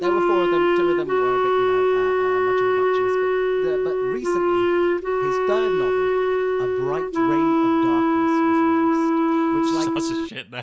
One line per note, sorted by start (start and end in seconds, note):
0.00 1.05 F4
1.05 4.21 F#4
4.21 5.00 F4
5.01 7.11 F#4
7.11 10.27 E4